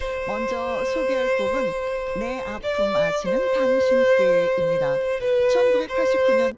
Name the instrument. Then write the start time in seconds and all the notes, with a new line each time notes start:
violin
0.00 C5
2.62 D5
3.24 C5
5.20 B4
5.89 C5